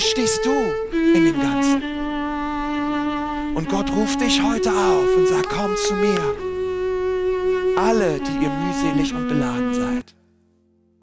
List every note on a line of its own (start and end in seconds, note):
0.00 0.91 A4
0.92 1.34 E4
1.34 1.79 C#4
1.80 3.62 D4
3.64 4.55 C#4
4.55 5.45 F#4
5.45 6.36 G#4
6.39 8.18 F#4
8.18 9.09 C#4
9.10 10.01 B3